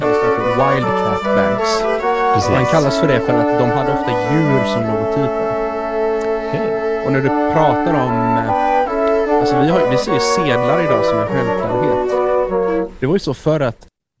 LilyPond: <<
  \new Staff \with { instrumentName = "flute" } { \time 4/4 \tempo 4 = 149 d''2. e''4~ | e''4 fis''4 d''4 e''4 | fis''2. e''4~ | e''1~ |
e''2 fis''4. g''8 | a''4 g''4 e''4 fis''4 | e''8 d''8 cis''4 d''2 | cis''4 b'4 d''4 cis''4 | }
  \new Staff \with { instrumentName = "viola" } { \time 4/4 a'4 b'8 cis''8 d''2 | cis''8 b'8 cis''4 b'4 a'4~ | a'2 b'2 | a'1~ |
a'1~ | a'4 b'4 a'2 | b'4 cis''4 b'2 | ais'4 fis'2~ fis'8 e'8 | }
  \new Staff \with { instrumentName = "trombone" } { \time 4/4 fis'2 a'4 b'4 | a'8 g'8 fis'2 e'4 | d'1 | cis'1~ |
cis'2 d'2 | e'4 d'4 e'4 d'8 cis'8 | b4 fis'2 g'8 e'8 | cis'8 d'16 e'16 d'4 b4 ais4 | }
  \new Staff \with { instrumentName = "bassoon" } { \time 4/4 d'8 cis'8 b4 fis4 g4 | a4 ais4 b4 cis'4 | d'4. cis'8 b8 a8 g4 | a1~ |
a2 d'2 | cis'4 b4 cis'4 d'4 | gis4 ais4 b4 e4 | fis4 b,4 b4 fis4 | }
>>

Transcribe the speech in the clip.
kallas de för wildcat banks. Precis. Och den kallas för det för att de hade ofta djur som logotyper. Okay. Och när du pratar om, eh, alltså vi, har, vi ser ju sedlar idag som en självklarhet. Det var ju så för att